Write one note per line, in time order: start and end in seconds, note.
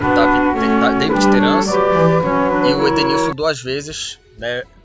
0.00 0.54 B3
0.00 0.54 D4
0.00 1.10 F#4
0.00 0.54 B4
0.54 1.09 A3
0.54 1.08 C#4
0.54 1.08 C#5
1.08 1.66 G3
1.08 1.64 D4
1.08 1.38 G4
1.08 1.36 B4
1.38 1.67 A4
1.38 1.65 C#5
1.66 1.93 F#3
1.66 2.22 G4
1.66 2.75 B4
1.66 2.21 D5
1.93 2.21 E3
2.22 3.33 F#3
2.22 2.50 C#4
2.22 2.50 C#5
2.50 2.76 D4
2.50 2.78 B4
2.75 3.32 E4
2.75 3.31 A#4
2.75 3.33 C#5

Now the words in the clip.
David, David Terans. E o Edenilson duas vezes, né?